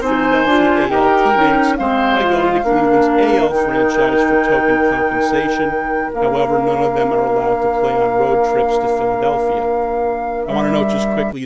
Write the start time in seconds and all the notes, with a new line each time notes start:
0.00 C4 D#4 C5 G#5
0.45 D4 F4
0.89 D#4 G4 A#4 G5
1.34 C#4 D#4
1.76 G#3 C4 C5 F5
2.20 F4
2.63 A#3 D4 A#4
3.49 D#3 D#4 G5
6.12 A#3 D4 F5
10.45 G3 E5